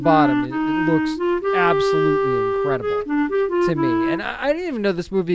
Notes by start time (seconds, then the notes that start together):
0.00 D4
0.47 D#4
1.17 F4
1.41 G4
2.79 G#4
3.05 D4
3.29 G4
3.49 F4
3.73 E4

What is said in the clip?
bottom, it, looks absolutely incredible to me. And I didn't even know this movie